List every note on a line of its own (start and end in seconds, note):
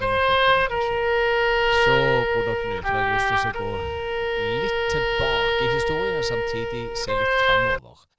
0.00 0.69 C5
0.69 2.81 A#4
2.83 3.53 G4
3.54 7.07 A#4
7.07 7.78 C5